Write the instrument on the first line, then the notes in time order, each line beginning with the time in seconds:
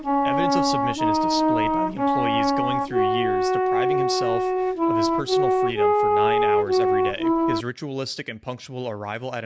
saxophone
0.00 C#4
0.94 D#4
1.92 C#4
2.88 F#4
4.74 E4
5.23 F#4
5.73 G#4
6.64 F#4
7.16 E4